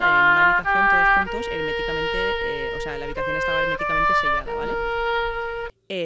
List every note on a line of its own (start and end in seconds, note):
0.00 0.61 F4
0.64 1.25 G4
1.25 3.15 A#4
3.15 3.78 C5
3.78 4.41 D5
4.46 5.70 A#4